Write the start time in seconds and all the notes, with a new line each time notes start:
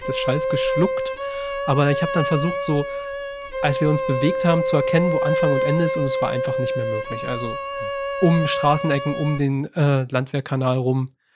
0.00 C5
1.16 C#5
3.51 C5
7.04 C#5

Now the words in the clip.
des Schalls geschluckt. Aber ich habe dann versucht, so, als wir uns bewegt haben, zu erkennen, wo Anfang und Ende ist, und es war einfach nicht mehr möglich. Also um Straßenecken, um den äh, Landwehrkanal rum,